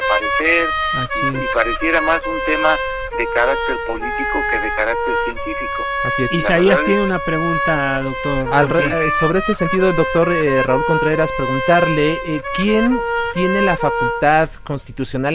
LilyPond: \new Staff \with { instrumentName = "oboe" } { \time 4/4 \tempo 4 = 135 c''8 cis''8 dis''4. cis''8 c''8 dis''8 | cis''4 c''2 ais'4~ | ais'4 gis'2 ais'4 | cis''2. c''4 |
cis''2 c''4 ais'8 c''8 | d''4 dis''8 cis''8 c''4 cis''8 c''8 | ais'4 c''2. | cis''8 c''8 ais'4 c''4 ais'4 | }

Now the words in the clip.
a aparecer Así y pareciera más un tema de carácter político que de carácter científico. Así es. Isaías tiene una pregunta, doctor. Eh, sobre este sentido, el doctor eh, Raúl Contreras, preguntarle, eh, ¿quién tiene la facultad constitucional